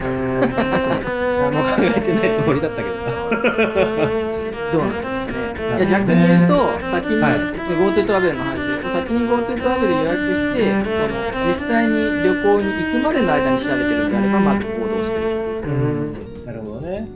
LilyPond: \new Staff \with { instrumentName = "cello" } { \time 4/4 \tempo 4 = 119 c4 c'4 b4 c'8 ais8 | a4 ais2 a4~ | a4 ais8 g16 ais16 c'8 ais8 a8 g8 | f4 ais8 c'8 d'4 e'4 |
f'8 e'8 d'8 c'8 ais4 c'4 | d'4 g8 a8 ais8 c'8 d'4~ | d'4 dis'4 c'4 d'4 | g4 a2 d4 | }